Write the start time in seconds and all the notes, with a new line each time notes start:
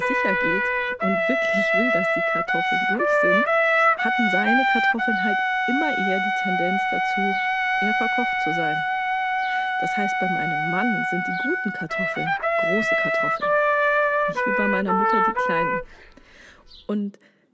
0.00 B4
1.00 E5
2.47 F#5
2.98 D5
3.46 E5
3.97 F#5
4.45 G5
4.97 F#5
11.89 E5
12.15 F#5
12.26 G5
12.41 E5
13.40 D5
14.35 B4
14.87 A4
15.35 B4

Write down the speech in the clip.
sicher geht und wirklich will, dass die Kartoffeln durch sind, hatten seine Kartoffeln halt immer eher die Tendenz dazu, eher verkocht zu sein. Das heißt, bei meinem Mann sind die guten Kartoffeln große Kartoffeln, nicht wie bei meiner Mutter die kleinen. Und